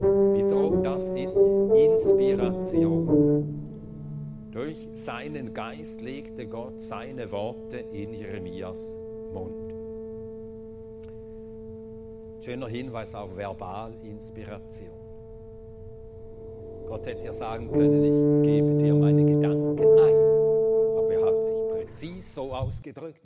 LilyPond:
\new Staff \with { instrumentName = "tuba" } { \time 4/4 \tempo 4 = 88 g4 fis4 g8 a8 g8 fis8 | e8 d8 a2.~ | a1~ | a1~ |
a1~ | a1~ | a2 d2~ | d4 a2. | }